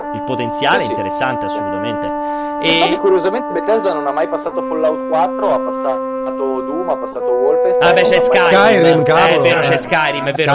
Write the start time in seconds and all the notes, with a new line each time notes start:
0.00 D4
4.50 C4
7.16 B3
9.86 E4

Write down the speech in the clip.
Il potenziale sì, è interessante, assolutamente. E... Infatti, curiosamente, Bethesda non ha mai passato Fallout 4, ha passato passato Doom, ha passato Wolfenstein. Ah, beh, c'è Skyrim. Skyrim cavolo, eh, è vero, c'è Skyrim, è vero.